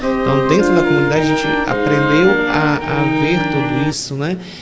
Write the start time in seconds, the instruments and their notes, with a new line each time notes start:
0.00 tuba C4, viola G4, flute C5, oboe D#5
0.57 tuba D4, viola F4, oboe F5
0.84 flute A#4
1.11 viola D#4, tuba D#4, oboe G5
1.41 viola D4
1.67 tuba G#3, viola D#4, flute C5, oboe F5
2.23 tuba A#3, viola D4, flute A#4
2.80 tuba D#3, viola D#4, oboe G5
3.35 viola D4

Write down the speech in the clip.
Então, dentro da comunidade, a gente aprendeu a, a ver tudo isso, né?